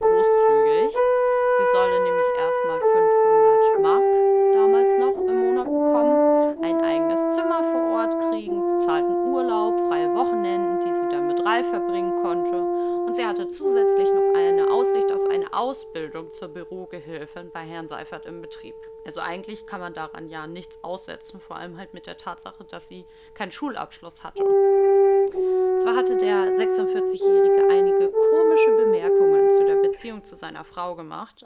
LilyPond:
\new Staff \with { instrumentName = "horn" } { \time 4/4 \tempo 4 = 64 a'4 b'2 a'4 | g'4. fis'8 d'4 e'4~ | e'4 f'2.~ | f'2~ f'8 g'4.~ |
g'8 a'2.~ a'8~ | a'1~ | a'2 g'4 fis'4~ | fis'4 g'4 a'4 g'4 | }